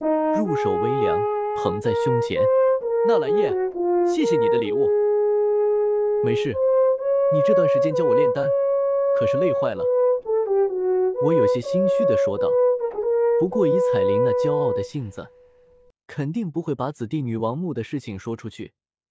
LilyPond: \new Staff \with { instrumentName = "horn" } { \time 4/4 \tempo 4 = 129 dis'4 gis'2. | ais'4 c''4 ais'4 gis'8 fis'8 | f'4 ais'4 gis'2~ | gis'2 c''4 cis''4~ |
cis''4 b'4 cis''2~ | cis''4 b'4 a'8 g'8 fis'4 | b'4 cis''4. b'4 ais'16 gis'16 | ais'4 b'2. | }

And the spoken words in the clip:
入手微凉，捧在胸前。纳兰叶，谢谢你的礼物。没事，你这段时间教我炼丹，可是累坏了。我有些心虚的说道。不过以彩铃那骄傲的性子，肯定不会把紫帝女王墓的事情说出去。